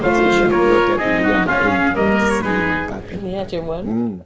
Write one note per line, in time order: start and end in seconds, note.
0.00 0.50 A3
0.00 0.99 F4
0.00 0.48 C5
0.00 0.50 F5
0.50 0.98 A#3
0.50 0.96 A#4
0.50 0.98 C#5
0.96 1.46 C4
0.96 1.47 D#4
0.96 1.20 G#4
0.96 1.46 D#5
1.23 1.46 F#4
1.46 1.93 C#4
1.46 1.95 C#4
1.46 1.70 F4
1.46 1.96 F5
1.70 1.94 G#4
1.93 2.43 G3
1.93 2.41 A#3
1.93 2.43 A#4
1.93 2.29 D#5
2.29 2.41 C#5
2.41 2.91 G#3
2.41 2.91 D#4
2.41 2.92 G#4
2.41 2.89 B4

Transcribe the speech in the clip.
Mabushi- yangu yote hapa imejaa ma tu ma tisini mangapi niache bwana. Mm.